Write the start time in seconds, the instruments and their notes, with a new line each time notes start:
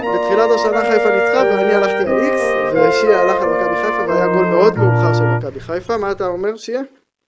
0.00 tuba A#3, trombone F4, horn D5, trumpet A#5
0.71 trombone A#4, trumpet F5
1.38 tuba G3, trumpet G5
2.05 tuba C4, trombone G4, horn C5, trumpet D#5
2.39 tuba A#3
2.74 tuba A3, trombone F4, trumpet F5
3.06 trumpet D#5
3.41 tuba A#3, trumpet D5
3.75 horn A#4
4.07 tuba F3, trombone D#4, trumpet C5
4.41 horn A4
4.75 tuba A#2, trombone D4, horn F4, trumpet A#4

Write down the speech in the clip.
בתחילת השנה חיפה ניצחה ואני הלכתי על איקס ושיעה הלך על מכבי חיפה והיה גול מאוד מאוחר של מכבי חיפה, מה אתה אומר שיהיה?